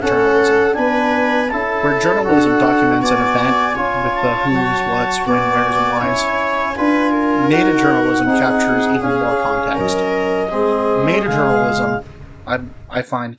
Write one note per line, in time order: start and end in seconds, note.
0.00 0.72 C#4
0.00 0.77 C#4
0.00 0.77 A4
0.00 0.74 F#5
0.72 1.51 B3
0.72 1.47 D4
0.72 1.51 B4
0.72 1.49 G#5
1.49 2.26 C#4
1.49 2.24 E4
1.49 3.01 A4
1.49 2.24 A5
2.24 3.00 D4
2.24 3.74 F#4
2.24 3.01 F#5
3.00 3.75 B3
3.00 3.75 D5
3.00 4.14 G#5
3.75 4.50 C#4
3.75 4.51 F4
3.75 5.25 C#5
4.14 5.27 A5
4.51 5.26 F#3
4.51 6.00 F#4
5.26 6.01 B3
5.26 6.01 D5
5.26 7.52 G#5
6.00 6.77 C#4
6.00 6.75 E4
6.00 6.76 C#5
6.77 7.50 D4
6.77 7.51 F4
6.77 7.11 B4
7.11 8.24 A#4
7.50 8.25 D#4
7.50 8.25 F#4
7.50 9.01 F#5
8.25 9.00 C4
8.25 8.99 D#4
8.25 9.74 G#4
8.99 10.49 C#4
8.99 9.78 C#4
8.99 9.76 F5
9.74 10.52 F#3
9.74 10.49 A#4
9.74 11.25 D#5
10.49 11.27 G#3
10.49 11.24 C4
10.49 12.00 G#4
11.25 12.02 C#3
11.25 12.02 G#3
11.25 12.00 F5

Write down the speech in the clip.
journalism, where journalism documents an event with the who's, what's, when, where's, and why's. Meta journalism captures even more context. Meta journalism, I, I find,